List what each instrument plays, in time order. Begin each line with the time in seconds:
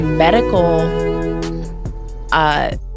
0.00 tuba D#3, cello B3, horn F#4, violin B4
0.55 tuba E3, horn E4, violin G#4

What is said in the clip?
medical uh,